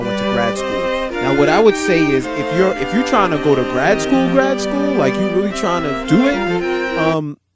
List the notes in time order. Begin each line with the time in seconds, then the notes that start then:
0.00 G3 G4 B4 D5
0.54 C4 C5 D#5
1.09 D4 F4 A#4 F5
1.39 G#4
1.64 D#4 G4 G5
2.21 A3 C5 F5
2.74 B3 D4 G4
3.30 C4 D#5
3.84 D#3 C4
4.13 F3
4.39 G3 B3 D5
5.50 C4 E5
5.80 A#3
6.05 A3 C5 F5
6.31 G3 F4 A#4
6.46 F3 A4
6.59 C4 A#4 G5
6.89 E4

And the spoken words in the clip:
went to grad school. Now, what I would say is, if you're if you're trying to go to grad school, grad school, like you really trying to do it, um,